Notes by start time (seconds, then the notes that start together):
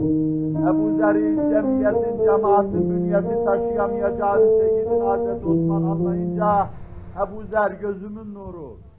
0.00 D#3
0.54 D#4
1.36 D4
1.62 C4
1.90 A#3
2.17 A3
2.43 G3
2.73 F3
3.23 A#3
4.33 A3
4.86 A#3
5.44 E3
5.98 F3